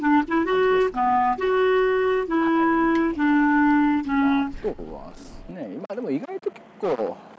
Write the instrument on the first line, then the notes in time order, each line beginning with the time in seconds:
clarinet
0.00 D4
0.27 E4
0.45 F#4
0.93 B3
1.38 F#4
2.27 E4
3.15 D4
4.04 C#4